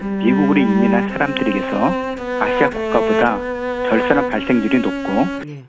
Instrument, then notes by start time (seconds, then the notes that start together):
cello
0.00 G3
1.09 C4
2.17 B3
2.72 A3
3.26 B3
4.32 C#4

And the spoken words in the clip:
미국으로 이민한 사람들에게서 아시아 국가보다 전립선암 발생률이 높고 네.